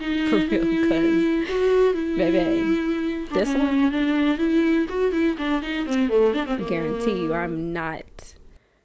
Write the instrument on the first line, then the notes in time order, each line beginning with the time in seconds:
viola
0.00 D#4
0.47 E4
1.48 F#4
1.93 E4
3.30 D4
3.43 C#4
3.91 D4
4.37 E4
4.88 F#4
5.12 E4
5.37 D4
5.62 D#4
5.86 C4
6.09 A3
6.33 D4
6.46 C4
6.59 A#3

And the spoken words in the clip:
For real, cause baby, this one guarantee you I'm not